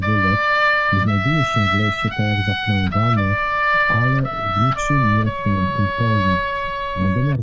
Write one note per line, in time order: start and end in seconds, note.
0.01 1.06 D5
1.07 2.11 E5
2.11 2.89 F#5
2.91 3.16 E5
3.16 4.21 D5
4.23 4.75 E5
4.75 5.25 D5
5.25 7.35 C#5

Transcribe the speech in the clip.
wylot nie znajduje się w lesie tak jak zaplanowano, ale w niczym nieodsłoniętym polu. Na domiar